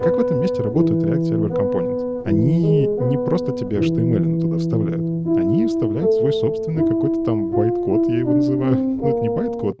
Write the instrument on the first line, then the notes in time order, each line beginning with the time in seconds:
tuba
0.00 B3
0.75 E3
1.49 B3
2.26 E3
2.62 G#3
2.97 B3
3.77 E3
5.25 E4
6.00 A3
6.76 E4
7.52 F4
7.89 E4
8.25 D4
8.60 C4
9.01 A#3